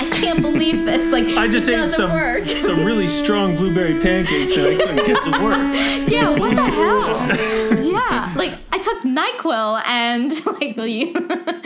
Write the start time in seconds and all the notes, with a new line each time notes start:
0.00 E4
2.44 D4
3.64 E4
4.27 F#4
4.89 G#4
5.22 C#4
6.10 D4
6.42 B3
6.73 G#3
7.05 A3
7.17 B3
7.34 A3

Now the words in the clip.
I can't believe this. Like, I just it ate some work." some really strong blueberry pancakes and I couldn't get to work. yeah, what the hell? Yeah. like I took Nyquil and like, will you?